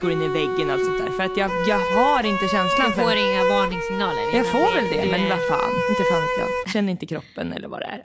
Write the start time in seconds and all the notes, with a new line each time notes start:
0.01 F#4
1.47 B4
2.23 C#5
2.95 B4
3.70 A#4
5.16 B4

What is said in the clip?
går in i väggen och allt sånt där. För att jag, jag har inte känslan Du för... får inga varningssignaler. jag får väl det, men är- vad fan. Inte fan vet jag. Känner inte kroppen eller vad det är.